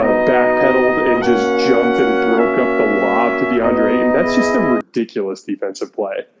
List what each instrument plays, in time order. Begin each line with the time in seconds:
0.00 tuba B3, trombone D#4, horn F#4, trumpet D#5
1.21 tuba A#3, trombone C#4, trumpet F#5
2.39 trumpet E5
3.60 tuba B3, trombone D#4, trumpet D#5
4.20 trombone E4, horn G#4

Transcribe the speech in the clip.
uh, backpedaled and just jumped and broke up the lob to DeAndre Ayton. That's just a ridiculous defensive play.